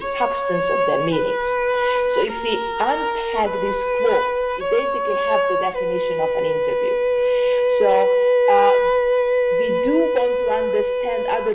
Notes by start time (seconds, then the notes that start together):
0.00 C#5
1.11 B4
2.28 A#4
3.45 B4
4.59 C#5
5.74 B4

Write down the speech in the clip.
substance of their meanings. So if we unpack this quote, we basically have the definition of an interview. So uh, we do want to understand other